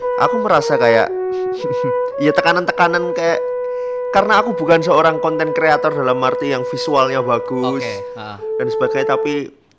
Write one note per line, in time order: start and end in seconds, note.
0.00 0.52 B4
0.53 1.06 A#4
1.06 1.59 F#4
1.59 2.11 B4
2.11 2.64 C#5
2.65 8.36 B4
8.38 9.42 A4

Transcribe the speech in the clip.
aku merasa kayak ya tekanan-tekanan kayak karena aku bukan seorang konten kreator dalam arti yang visualnya bagus Oke, ha. dan sebagainya tapi